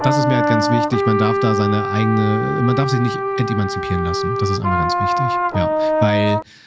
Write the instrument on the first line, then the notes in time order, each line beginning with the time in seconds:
trombone
0.00 D4
0.91 G4
4.63 F4
5.53 D#4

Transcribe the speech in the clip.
das ist mir halt ganz wichtig. Man darf da seine eigene, man darf sich nicht entemanzipieren lassen. Das ist einmal ganz wichtig. Ja, weil